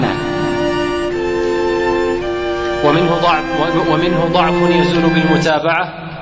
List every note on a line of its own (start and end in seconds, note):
0.00 1.10 D4
0.00 3.27 F4
0.00 1.10 D5
0.00 1.10 A#5
1.10 2.19 C4
1.10 2.20 A4
1.10 2.20 A5
2.19 3.28 A#3
2.19 3.29 D5
2.19 4.39 G5
3.29 4.35 C4
3.29 4.37 E4
3.29 5.45 C5
4.35 5.45 F3
4.35 4.92 F4
4.35 4.93 A5
4.92 5.45 E4
4.92 5.45 G5